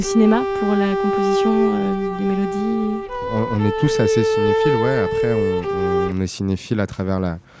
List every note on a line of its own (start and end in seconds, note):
0.02 3.08 G4
3.08 3.58 B4
3.58 5.63 A4
5.63 6.12 G4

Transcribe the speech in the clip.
cinéma pour la composition euh, des mélodies? On, on est tous assez cinéphiles, ouais. Après, on, on est cinéphiles à travers la,